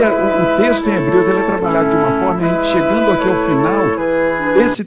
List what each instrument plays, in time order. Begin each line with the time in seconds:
0.00 bassoon G#3, clarinet E4, oboe B4, flute E5
0.82 bassoon A3, oboe A4, flute C#5
1.59 bassoon A2, clarinet C#4, oboe E4, flute A4
2.36 bassoon G#3, clarinet E4, oboe B4, flute E5
3.18 bassoon A3, flute C#5
3.57 oboe A4
3.97 bassoon E3, oboe G#4, flute B4
4.38 clarinet D4